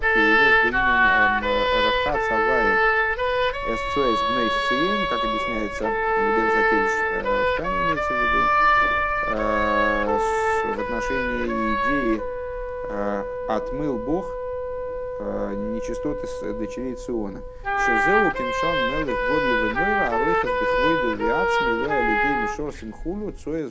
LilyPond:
\new Staff \with { instrumentName = "oboe" } { \time 4/4 \tempo 4 = 85 a'4 fis'4 b'4 a'4~ | a'8 b'8 cis''2.~ | cis''16 a'2 b'8 cis''8 d''8.~ | d''4~ d''16 cis''4 a'4 b'8.~ |
b'16 cis''4 b'2~ b'8.~ | b'1~ | b'4 g'4 c''4 b'4 | g'8 a'8 b'4 ais'4 gis'4 | }